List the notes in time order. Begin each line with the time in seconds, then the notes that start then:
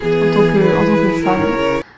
0.00 E3 B3 G#4
0.60 E4 B4
1.20 D#3 A#4 C#5
1.55 C#3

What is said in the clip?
en tant que, en tant que femme.